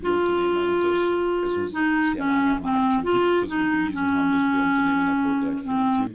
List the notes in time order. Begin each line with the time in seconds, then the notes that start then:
0.02 F4
1.72 D#4
2.16 C#4
2.62 C4
3.03 F4
3.47 D#4
3.92 C#4
5.64 C4